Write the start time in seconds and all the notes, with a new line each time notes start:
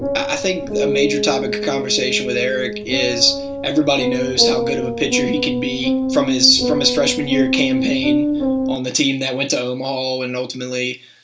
0.00 C#4
0.69 G#3
2.90 C#4
3.98 B3
4.38 A#3
5.10 B3
5.83 C4
6.60 B3
7.29 C4
8.02 D4
8.39 C4